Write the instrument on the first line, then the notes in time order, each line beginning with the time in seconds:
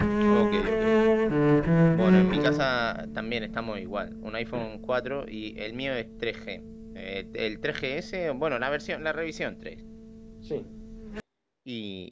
cello
0.00 G#3
0.65 A3
1.30 D3
1.65 E3
1.97 F#3
2.33 D3
2.63 A3